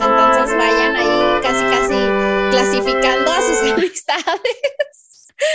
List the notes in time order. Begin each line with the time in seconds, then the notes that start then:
0.00 A3 C4 E4 A4
0.46 E4 A4 C5
0.94 D3 F4 D5
1.19 B4
1.41 C3 G4 C5 E5
1.88 G3 B4 D5
2.84 C4 C5 E5
3.32 B3 A4 F#5
3.58 A3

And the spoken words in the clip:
Entonces vayan ahí casi, casi clasificando a sus amistades.